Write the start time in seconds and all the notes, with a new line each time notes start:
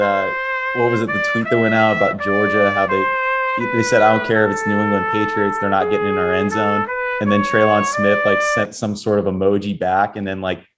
0.00 C5
1.06 D5
1.45 E5
2.19 D5
2.88 C5
3.59 B4
4.33 A4
5.80 G#4
6.50 A4
6.87 B4
7.25 C#5
7.92 D5